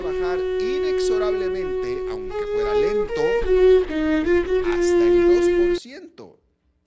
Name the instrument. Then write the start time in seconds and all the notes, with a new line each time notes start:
viola
0.00 F#4
2.30 G#4
3.08 A#4
3.44 F#4
3.89 D#4
4.25 F4
4.45 F#4
4.63 F4